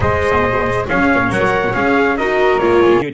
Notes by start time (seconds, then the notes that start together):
0.00 G#3 G#4 C5 D#5
0.88 C#4 C#5 F5
1.30 F#3 A#4 F#5
1.73 C#4 G#4 F5
2.17 D#4 F#4 A#4 D#5
2.58 A#3 F4 C#5
2.81 G#4